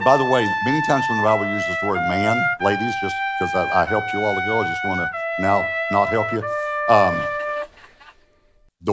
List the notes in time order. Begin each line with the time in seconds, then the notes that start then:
0.00 A5
1.27 E5
1.94 F5
2.59 G5
3.86 F#5
5.12 E5
6.41 D5